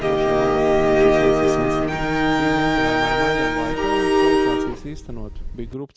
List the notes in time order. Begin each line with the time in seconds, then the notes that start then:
0.00 D#3 A#3 G4 D#5
1.88 D#4 A#4 G5
3.72 D#4 G4 A#5